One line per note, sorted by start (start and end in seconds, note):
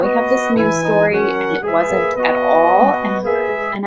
0.00 0.54 B3
0.00 0.55 F#4
0.00 1.08 B4
0.00 0.56 D#5
0.55 1.09 E3
0.55 0.83 E4
0.55 1.10 G#5
0.83 1.10 D#4
1.09 1.61 F#3
1.09 1.62 C#4
1.09 1.64 A#4
1.09 1.66 F#5
1.61 1.88 G#3
1.61 2.15 G#4
1.61 3.76 B4
1.61 2.16 E5
1.90 2.15 A#3
2.15 3.22 B3
2.15 3.24 F#4
2.15 3.23 D#5
3.23 3.47 A#3
3.23 3.76 G#4
3.23 3.76 E5
3.47 3.74 G#3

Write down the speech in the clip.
we have this new story. And it wasn't at all. Mm-hmm. And, and